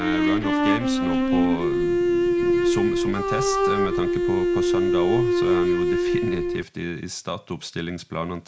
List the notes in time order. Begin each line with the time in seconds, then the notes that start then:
0.00 D#4
0.43 D4
0.79 C4
1.59 F4
3.13 G4
3.89 F4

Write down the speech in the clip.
run of games nå på, som, som, en test. Eh, med tanke på, på søndag òg, så er han jo definitivt i, i startoppstillingsplanene